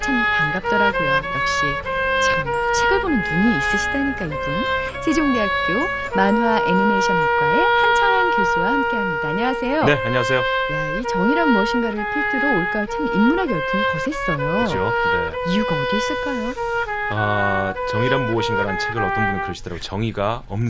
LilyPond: \new Staff \with { instrumentName = "oboe" } { \time 4/4 \tempo 4 = 98 gis'4 ais'8 c''8 cis''4 c''4 | ais'4 gis'2 c''4 | cis''2 ais'2~ | ais'1 |
c''2 ais'4. gis'8~ | gis'4 ais'4 c''4 cis''8 b'8 | ais'4 b'2 ais'8 gis'8 | fis'4 b'4 ais'8 gis'8 g'4 | }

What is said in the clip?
참 반갑더라고요. 역시 참 책을 보는 눈이 있으시다니까 이분 세종대학교 만화 애니메이션 학과의 한창한 교수와 함께 합니다. 안녕하세요. 네, 안녕하세요. 야, 이 정의란 무엇인가를 필두로 올가을 참 인문학 열풍이 거셌어요. 그렇죠. 네. 이유가 어디 있을까요? 아, 정의란 무엇인가라는 책을 어떤 분은 그러시더라고. 정의가 없는